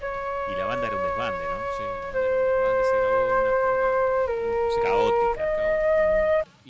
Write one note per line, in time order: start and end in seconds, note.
0.00 2.13 C#5
2.13 4.27 C5
4.27 5.34 A#4
5.36 6.43 D#5